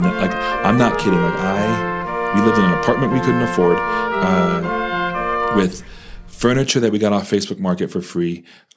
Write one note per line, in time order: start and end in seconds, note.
0.00 0.51 A3
0.00 0.75 F4
0.00 0.78 C5
0.00 0.26 F5
0.28 0.50 D#5
0.50 1.01 A#3
0.50 1.01 D5
0.75 0.88 G4
0.75 1.54 A#4
0.89 1.01 G#4
1.01 1.52 D#3
1.01 1.56 G4
1.07 2.06 C5
1.54 2.05 F3
1.54 4.10 F4
1.54 2.04 A4
2.04 3.07 A#3
2.04 3.07 A#4
2.04 3.08 D5
3.09 3.60 F3
3.09 3.59 A4
3.09 3.60 C5
3.59 3.86 A#3
3.59 4.61 A#4
3.59 4.11 D5
3.86 4.11 A3
4.10 4.63 G3
4.10 4.61 G4
4.10 4.62 E5
4.61 4.90 A3
4.61 5.66 F4
4.61 5.38 C5
4.61 5.13 F5
4.90 5.15 F3
5.13 5.67 A#3
5.13 5.65 D5
5.39 5.65 A#4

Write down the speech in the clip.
like I'm not kidding. Like I we lived in an apartment we couldn't afford uh, with furniture that we got off Facebook Market for free.